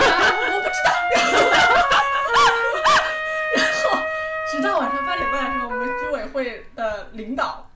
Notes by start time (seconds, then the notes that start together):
0.00 F#5
0.93 F5
1.81 C#5
2.28 A#4
2.73 D#5
4.79 C#5
5.69 B4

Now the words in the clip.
我不知道。直到晚上八点半的时候，我们居委会的领导。